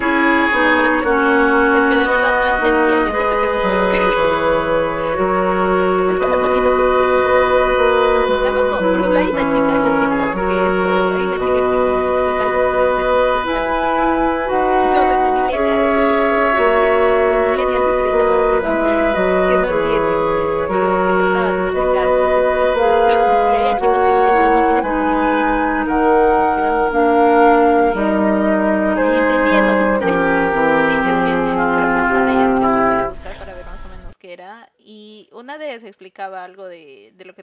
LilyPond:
<<
  \new Staff \with { instrumentName = "flute" } { \time 4/4 \tempo 4 = 58 cis''2 dis''2 | cis''2 dis''2 | b'4 cis''2 dis''4~ | dis''4 gis''4 fis''4 e''4~ |
e''4 dis''4 e''8 dis''8 cis''4~ | cis''4 dis''4 f''4 fis''4 | gis''4 fis''4 f''4 dis''4 | c''4 ais'4 gis'4 g'4 | }
  \new Staff \with { instrumentName = "oboe" } { \time 4/4 gis'4 fis'2 b'4~ | b'4 ais'4 b'2~ | b'4. ais'16 gis'16 ais'4 b'4~ | b'2. cis''4~ |
cis''4 b'2. | ais'4 b'2 cis''4 | b'4 ais'2. | gis'4 g'4. f'4 e'8 | }
  \new Staff \with { instrumentName = "clarinet" } { \time 4/4 e'8 dis'8 cis'4 b8 dis'8 gis'4~ | gis'4 fis'2.~ | fis'8 e'16 dis'16 cis'4 fis'2~ | fis'4 e'4 fis'4 gis'4 |
fis'2 e'8 fis'8 gis'4 | fis'2 gis'4 fis'8 e'8 | dis'2 d'4 dis'4~ | dis'4 cis'8 c'2~ c'8 | }
  \new Staff \with { instrumentName = "bassoon" } { \time 4/4 cis'8 b8 ais4 b8 ais8 gis8 fis8 | e4 fis4 b,4 b8 ais8 | gis8 fis8 e4 fis4 b,4 | b4 e'4 dis'4 cis'4 |
ais4 b8 ais8 gis8 fis8 e4 | fis4 b4 ais8 gis8 ais4 | gis4 dis4 ais4 g4 | gis8 g8 f8 e8 f4 c4 | }
>>